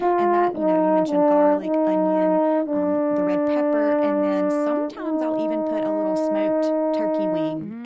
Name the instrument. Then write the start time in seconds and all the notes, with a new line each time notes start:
horn
0.00 F4
0.54 D#4
1.07 D4
1.60 D#4
2.66 D4
4.95 D#4